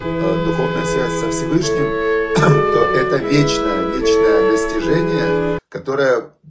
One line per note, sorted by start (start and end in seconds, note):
0.00 1.61 E3
0.00 2.40 E4
0.00 1.59 G#4
0.00 1.60 B4
1.60 2.39 A3
1.60 3.20 A4
1.60 2.38 C#5
2.38 2.79 G#3
2.38 3.19 F#4
2.38 3.18 D5
2.80 3.19 F#3
3.19 3.99 G#3
3.19 5.19 E4
3.19 3.99 B4
3.19 4.01 E5
3.99 4.80 A3
3.99 4.79 A4
3.99 4.81 C#5
4.79 5.59 E3
4.79 5.59 G#4
4.79 5.59 B4
5.19 5.59 D4